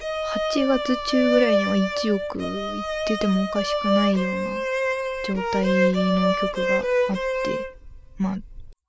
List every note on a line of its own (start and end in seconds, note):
0.00 0.56 D#5
0.56 2.35 D5
2.40 3.55 D#5
3.55 4.14 D5
4.15 5.34 C5
5.35 5.63 A#4
5.63 5.93 C5
5.94 6.53 D5
6.55 6.82 C5
6.82 7.12 B4
7.14 7.73 C5